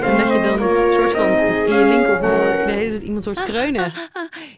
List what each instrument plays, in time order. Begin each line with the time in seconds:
0.00 double bass A3, horn C4, viola C5, trumpet F5
0.30 trumpet D#5
0.56 double bass A#3, horn F4, viola A#4, trumpet C#5
1.12 double bass C4, horn D#4, trumpet D#5
1.37 viola G#4
1.66 double bass C#4, horn C#4, trumpet F5
2.22 double bass F#3, viola A#4, trumpet F#5